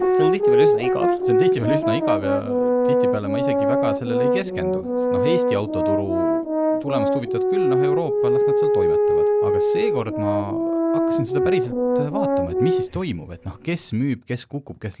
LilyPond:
\new Staff \with { instrumentName = "horn" } { \time 4/4 \tempo 4 = 149 fis'4 gis'4 fis'8 f'8 fis'4 | dis'8 e'8 dis'8 cis'8 b2 | cis'2 b4 fis4 | b2 dis'4 e'4 |
dis'4 cis'4 fis'2 | gis'1~ | gis'4 dis'4 e'2 | fis'4 b4 cis'4 fis'4 | }